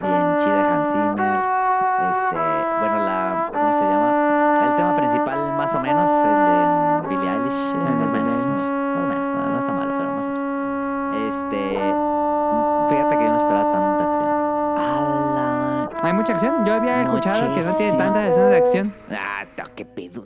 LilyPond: \new Staff \with { instrumentName = "trombone" } { \time 4/4 \tempo 4 = 102 d'2 fis'2 | e'2 d'2~ | d'4 e'4 d'2 | cis'1~ |
cis'1 | d'1~ | d'2. e'4~ | e'2 dis'4 b4 | }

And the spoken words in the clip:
bien chida. Hans Zimmer. Este, bueno, la, ¿cómo se llama? El tema principal, más o menos, el de mm, Billie Eilish. eh, El de más, o Billie menos, Eilish. más, más o menos. No, no está malo, pero más o menos. Este, mm, fíjate que yo no esperaba tanta acción. A la madre. Hay mucha acción. Yo había escuchado que no tiene tantas escenas de acción. Ah, qué pedo.